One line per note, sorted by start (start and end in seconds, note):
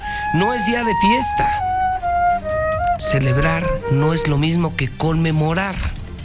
0.00 0.80 G#5
0.80 1.19 A#5
1.19 1.58 G#5
1.58 1.98 F#5
2.01 2.41 F5
2.41 2.78 D#5
2.78 2.98 F5
3.00 3.20 D#5
3.21 3.60 C#5
3.60 3.80 C5
3.81 4.41 A#4